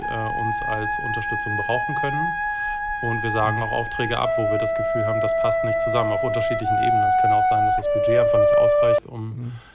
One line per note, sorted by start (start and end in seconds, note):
0.00 4.20 G#5
4.21 6.61 E5
6.61 7.81 F#5
7.81 8.98 D5